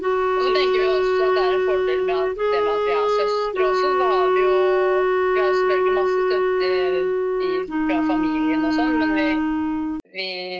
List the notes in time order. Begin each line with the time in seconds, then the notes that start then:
0.00 F#4
2.35 G#4
3.53 F#4
7.67 D#4